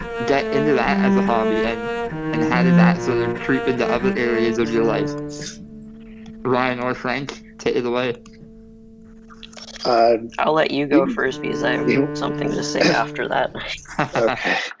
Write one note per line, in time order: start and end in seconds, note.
0.01 0.38 A#3
0.38 0.80 A3
0.87 1.27 G3
1.27 1.68 A3
1.68 2.10 A#3
2.11 2.52 D#3
2.52 2.94 F3
2.94 3.36 A#2
3.37 3.78 A#3
3.78 3.99 A3
4.01 4.16 G3
4.16 4.58 A3
4.62 5.45 D3
5.45 11.31 A3
11.31 13.41 D3